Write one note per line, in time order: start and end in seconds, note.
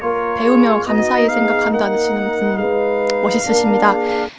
0.00 0.86 A#3
0.00 0.87 F4
0.00 0.42 A#4
0.00 0.86 C#5
0.42 0.85 G#4
0.86 1.71 B3
0.86 3.44 D#4
0.86 1.29 F#4
0.86 1.28 D#5
1.28 1.73 G#4
1.28 1.71 F5
1.71 2.56 A#3
1.71 2.59 A#4
1.71 2.57 F#5
2.56 3.42 G#3
2.56 3.44 B4
2.56 4.29 F5
3.44 4.29 A#3
3.44 4.29 D4
3.44 3.84 A#4
3.84 4.27 G#4